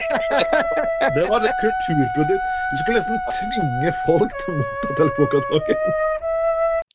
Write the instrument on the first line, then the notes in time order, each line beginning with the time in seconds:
flute
0.00 E5
1.25 F#5
4.32 C#5
5.56 D#5
6.20 E5